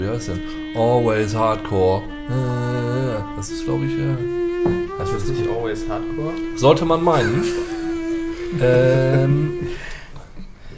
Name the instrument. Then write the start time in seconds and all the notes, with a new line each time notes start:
viola
0.00 D#4
2.08 D4
3.48 E4
4.17 F4
4.87 G4
5.23 F4
5.60 E4
6.99 F4
7.67 E4
8.36 F4